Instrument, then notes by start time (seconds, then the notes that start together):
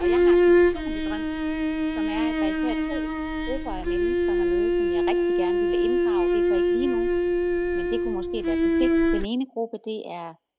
viola
0.00 F4
0.74 D#4
3.84 F4
8.44 E4